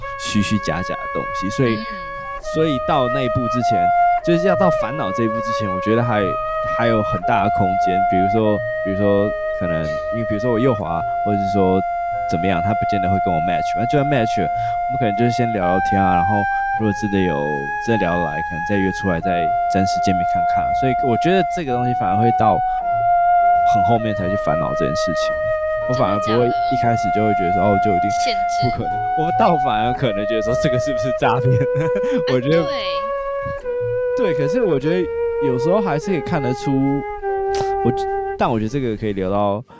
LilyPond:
\new Staff \with { instrumentName = "flute" } { \time 4/4 \tempo 4 = 50 cis''2 dis''4 f''8 dis''8 | cis''4 dis''4 f''4 dis''4~ | dis''4 f''2.~ | f''4 g''4 gis''2 |
f''2 fis''4 f''4 | dis''2 f''2 | fis''4 dis''4 b'4 cis''4 | b'4 ais'4 gis'4 g'4 | }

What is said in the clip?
虚虚假假的东西，所以所以到那一步之前，就是要到烦恼这一步之前，我觉得还还有很大的空间。比如说，比如说可能因为比如说我右滑，或者是说。怎么样？他不见得会跟我 match，那就算 match，我们可能就是先聊聊天啊。然后如果真的有真的聊得来，可能再约出来再真实见面看看。所以我觉得这个东西反而会到很后面才去烦恼这件事情。我反而不会一开始就会觉得说哦，就一定不可能。我倒反而可能觉得说这个是不是诈骗？我觉得对，对。可是我觉得有时候还是可以看得出我。但我觉得这个可以留到